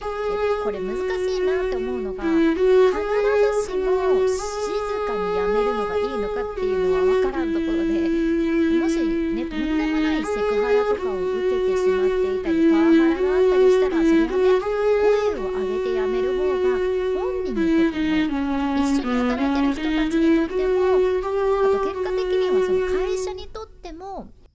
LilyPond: \new Staff \with { instrumentName = "viola" } { \time 4/4 \tempo 4 = 82 gis'4 fis'2 e'8 fis'8 | gis'4 fis'4 gis'2~ | gis'4 fis'4 e'2~ | e'4 dis'4 gis'4 fis'4~ |
fis'4 e'4 fis'4 e'8 fis'8 | gis'4 fis'2. | e'8 dis'8 cis'4 b8 cis'8 dis'8 e'8 | fis'4 g'4 fis'2 | }